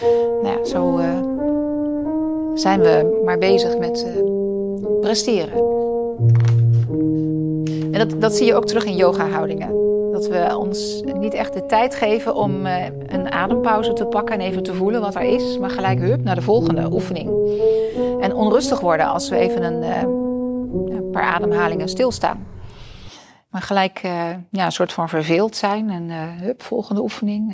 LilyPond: \new Staff \with { instrumentName = "tuba" } { \time 4/4 \tempo 4 = 87 ais4 c'4 d'4 dis'4 | a4 ais4 g4 gis4 | ais4 ais,4 dis2 | gis4 g4 gis2 |
cis'2 cis4 cis'8 b8 | ais4 fis4 b4 b,4 | e8 fis8 gis8 a8 b4 cis'4 | ais4 b4 fis4 gis8 fis8 | }